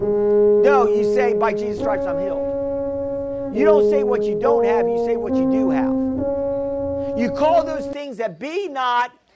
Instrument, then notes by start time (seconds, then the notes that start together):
tuba
0.00 G#3
1.79 C#4
3.54 G#3
4.41 A#3
5.28 C4
6.17 C#4